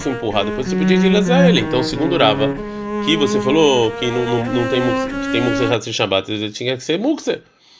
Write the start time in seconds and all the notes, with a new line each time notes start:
0.00 A#3
0.32 G#3
0.65 F#3
1.24 F3
1.60 D#3
1.93 C#3
2.55 G#3
3.83 A#3
4.45 C4
5.10 C#4